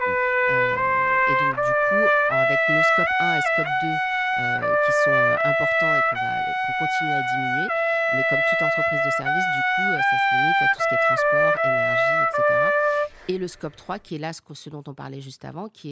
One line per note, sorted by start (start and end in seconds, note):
0.00 0.76 B4
0.76 1.53 C5
1.56 2.30 D5
2.30 3.07 E5
3.07 3.45 F#5
3.45 3.64 E5
3.65 4.61 F#5
4.62 5.36 D5
5.36 6.13 E5
6.15 7.68 F#5
7.68 9.22 E5
9.24 9.98 F#5
9.98 10.74 G5
10.79 11.17 E5
11.17 11.55 D5
11.56 12.33 E5
12.33 13.09 D5